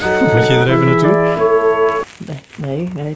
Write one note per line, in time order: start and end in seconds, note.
0.00 0.66 F#3
0.00 0.67 D#4
0.00 0.69 A4
0.00 0.67 F#5
0.66 1.33 E3
0.66 2.02 E4
0.66 1.36 G#4
0.66 1.03 E5
1.03 1.36 D5
1.36 2.03 A3
1.36 2.04 A4
1.36 2.04 C#5